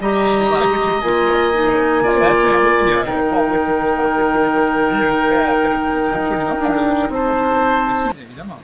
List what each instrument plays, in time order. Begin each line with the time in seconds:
0.00 bassoon G3, clarinet G4, oboe D#5, flute A#5
0.51 bassoon G#3
1.01 bassoon A#3, clarinet F4, flute G#5
1.53 clarinet D#4
2.03 clarinet F4, oboe D5
3.05 bassoon D#3, clarinet D#4, oboe A#4, flute G5
6.10 bassoon D#4
6.59 bassoon D4
7.09 bassoon C4, oboe C5, flute A5